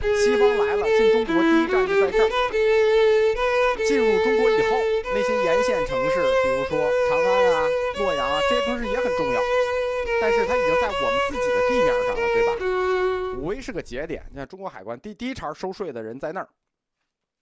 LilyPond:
\new Staff \with { instrumentName = "violin" } { \time 4/4 \tempo 4 = 143 gis'2 a'4 e'4 | fis'8 g'8 a'8 b'8 a'2 | b'4 a'2. | b'2 c''2 |
b'2. cis''4~ | cis''4 b'2. | ais'4 b'4 cis''4 b'4~ | b'4 ais'4 fis'2 | }